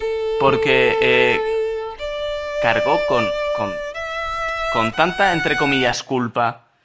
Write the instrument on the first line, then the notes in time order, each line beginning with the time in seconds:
violin
0.00 A4
1.99 D5
3.93 E5
4.93 F#5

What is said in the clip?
Porque eh, cargó con, con, con tanta, entre comillas, culpa